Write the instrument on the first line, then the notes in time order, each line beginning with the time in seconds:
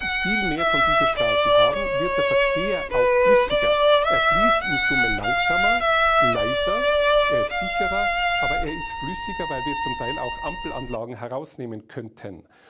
violin
0.00 F#5
0.57 E5
1.16 D5
1.73 C#5
2.90 B4
3.49 D5
4.04 E5
4.61 F#5
5.23 F5
5.80 E5
6.34 D5
7.50 F5
8.67 A#5